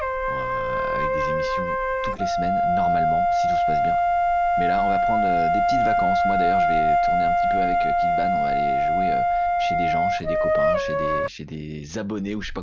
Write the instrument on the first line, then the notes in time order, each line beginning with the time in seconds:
flute
0.00 C5
2.18 F5
10.23 D#5
10.74 C#5